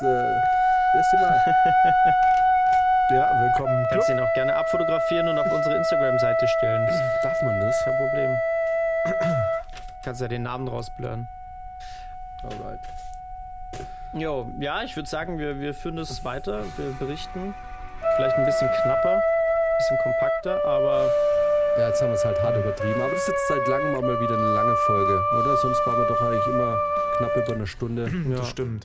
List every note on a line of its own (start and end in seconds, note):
0.00 3.60 F#5
3.63 9.59 E5
9.59 17.99 F#5
18.01 20.40 E5
20.40 22.78 D5
22.78 23.98 C#5
24.00 27.60 D5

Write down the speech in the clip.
äh, das erste Mal. Ja, willkommen im Club. Kannst ihn auch gerne abfotografieren und auf unsere Instagram-Seite stellen. Darf man das? Kein Problem. Kannst ja den Namen rausblurren. Alright. Jo, ja, ich würde sagen, wir, wir führen das weiter. Wir berichten. Vielleicht ein bisschen knapper, bisschen kompakter, aber Ja, jetzt haben wir es halt hart übertrieben, aber das ist jetzt seit langem mal wieder eine lange Folge, oder? Sonst waren wir doch eigentlich immer knapp über eine Stunde. ja. Das stimmt,